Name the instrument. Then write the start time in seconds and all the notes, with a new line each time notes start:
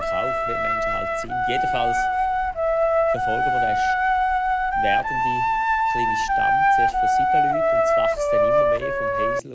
flute
0.00 E5
1.28 F#5
2.54 E5
3.14 F#5
4.71 G5
5.03 A5
6.28 G5
6.91 F#5
7.52 E5
8.16 D5
8.80 C#5